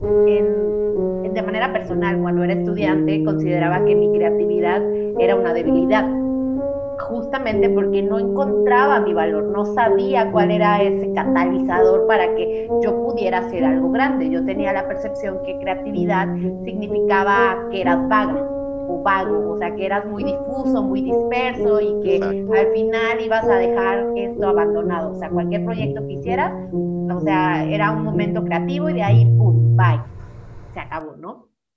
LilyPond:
\new Staff \with { instrumentName = "tuba" } { \time 4/4 \tempo 4 = 64 gis4 fis4 f4 dis4 | gis4. ais8 c'4 cis'4 | g4 gis4. g8 f8 g8 | c'8 a4 ais4 c'4 cis'8~ |
cis'4 f8 fis8 gis8 ais8 c'8 cis'8~ | cis'8 gis4 cis'8 c'8 ais8 gis8 g8 | a4 ais4 gis8 fis8 f8 cis8 | fis8 f8 dis4 f4 ais,4 | }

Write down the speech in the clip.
en, de manera personal, cuando era estudiante, consideraba que mi creatividad era una debilidad justamente porque no encontraba mi valor, no sabía cuál era ese catalizador para que yo pudiera hacer algo grande. Yo tenía la percepción que creatividad significaba que eras vaga o vago, o sea, que eras muy difuso, muy disperso y que al final ibas a dejar esto abandonado. O sea, cualquier proyecto que hicieras, o sea, era un momento creativo y de ahí, ¡pum!, bye, se acabó, ¿no?